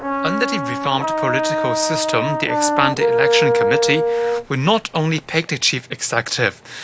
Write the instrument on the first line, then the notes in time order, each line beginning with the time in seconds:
trombone
0.00 C#4
0.99 D#4
2.47 D4
2.96 A#3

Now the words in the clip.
Under the reformed political system, the expanded election committee will not only pick the chief executive,